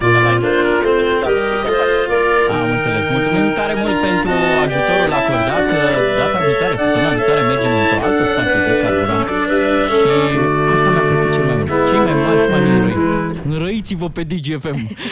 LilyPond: <<
  \new Staff \with { instrumentName = "oboe" } { \time 4/4 \tempo 4 = 144 d''4 c''8 ais'8 c''4 dis''4~ | dis''4 d''4 g''2~ | g''4 gis''16 ais''4 a''4 g''8.~ | g''16 a''8 g''8 fis''4 e''4.~ e''16~ |
e''16 fis''4 e''4 a''4 fis''8.~ | fis''4~ fis''16 e''4 d''8 e''4~ e''16~ | e''16 d''2.~ d''8. | e''4 c''2 b'4 | }
  \new Staff \with { instrumentName = "clarinet" } { \time 4/4 f'2. ais'4 | c''4 ais'2.~ | ais'2~ ais'16 dis''4 d''8.~ | d''16 e''4 d''2 cis''8.~ |
cis''16 d''4 cis''2 a'8.~ | a'16 b'4. a'4 b'4 a'16~ | a'8. fis'2.~ fis'16 | e'2 dis'4 e'4 | }
  \new Staff \with { instrumentName = "cello" } { \time 4/4 ais8 c'8 d'4 c'4 g'4 | f'2 dis'2~ | dis'4~ dis'16 f'4 fis'4 g'8.~ | g'16 e'4 fis'8 a'8 b'4 a'8.~ |
a'2~ a'16 e'4 d'8.~ | d'4.~ d'16 cis'8 d'4. cis'16~ | cis'8. a2.~ a16 | b4 a4 fis4 gis4 | }
  \new Staff \with { instrumentName = "tuba" } { \time 4/4 ais,4 ais4 a4 g4 | a4 ais4 dis2 | dis'4~ dis'16 d'4 c'4 b8.~ | b16 cis'4 d'4 g4 a8.~ |
a16 d'4 a2 d'8 cis'16~ | cis'16 b8 a8 g8 a8 fis8 g4 a16~ | a8. d2.~ d16 | gis4 a2 e4 | }
>>